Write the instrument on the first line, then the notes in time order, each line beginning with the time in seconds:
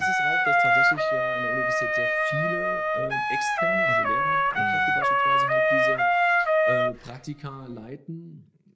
trumpet
0.00 F#5
0.45 F5
0.96 D#5
3.10 G#5
3.57 E5
4.04 C#5
4.54 F#5
5.01 C#5
5.48 D#5
5.97 F5
6.45 D#5